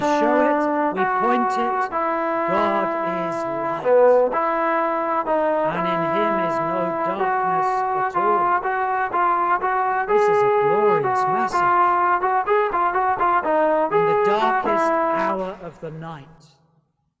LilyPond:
\new Staff \with { instrumentName = "trombone" } { \time 4/4 \tempo 4 = 125 d'2 fis'2 | e'1 | b4 e'2 dis'4 | e'2. fis'4~ |
fis'4 f'4 fis'4 f'4 | fis'4 gis'2 fis'4 | f'4. fis'8 gis'8 f'8 fis'8 f'8 | dis'4 gis'4 fis'8 e'4. | }